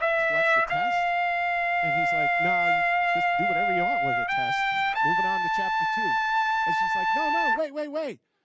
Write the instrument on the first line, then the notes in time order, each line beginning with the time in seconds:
trumpet
0.00 E5
0.69 F5
4.28 G5
4.95 A5